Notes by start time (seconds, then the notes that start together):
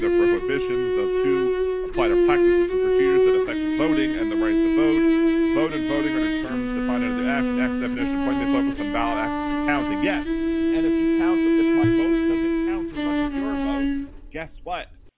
0.00 F4
0.37 F#4
1.94 F4
2.68 F#4
3.47 D#4
4.18 E4
5.69 D#4
6.49 B3
7.97 C#4
8.77 D4
10.25 E4
12.96 D4
13.30 C#4